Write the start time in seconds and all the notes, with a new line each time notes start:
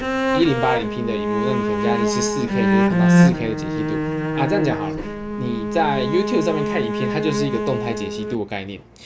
0.00 C4
0.44 A#3
0.81 G#3
2.49 G3
2.91 F3
3.31 D#3
5.03 G#3